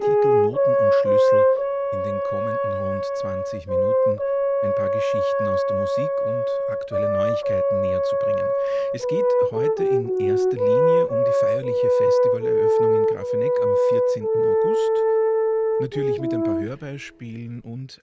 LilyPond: \new Staff \with { instrumentName = "horn" } { \time 4/4 \tempo 4 = 115 gis'4 cis''4 c''4 cis''4~ | cis''2. c''4 | cis''1~ | cis''4~ cis''16 d''4 cis''4.~ cis''16~ |
cis''4~ cis''16 b'4 a'8 g'8 fis'8.~ | fis'16 b'4 cis''4 b'4. a'16~ | a'4~ a'16 b'2 a'8.~ | a'2~ a'8 gis'8 e'4 | }